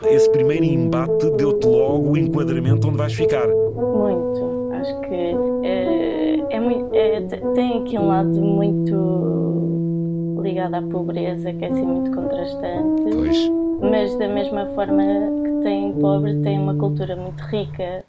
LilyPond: \new Staff \with { instrumentName = "tuba" } { \time 4/4 \tempo 4 = 113 a4 e4 a8 gis8 a8 d8 | e4 a,4 a4 b4~ | b4 cis'4 b4 e'8 dis'8 | cis'8 b8 a8 fis8 b4 e4~ |
e1~ | e2 c'4 cis'4 | dis'4 e'4 b4 cis'4 | d'2 d2 | }